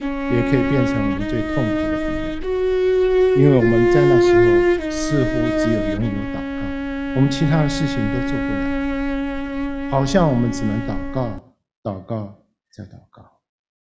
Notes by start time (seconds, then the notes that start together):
0.01 C#4
1.19 D#4
2.42 F#4
3.59 F4
4.78 D#4
6.01 C#4